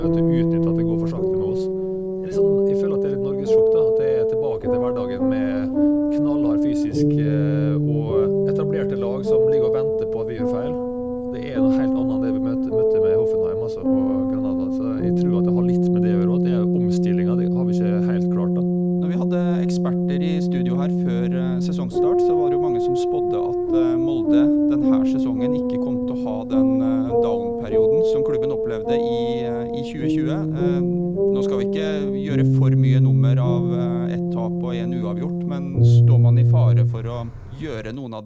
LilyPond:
\new Staff \with { instrumentName = "tuba" } { \time 4/4 \tempo 4 = 52 e4 fis4 g4 a4 | b8 c'8 d'4 d4 g4 | a4 b4 c'4 a4 | c'4 f2.~ |
f2. f'4~ | f'8 e'8 d'8 c'8 b4 c'8 ais8 | a4 ais4 dis8 f8 g4 | c4 f2 ais,4 | }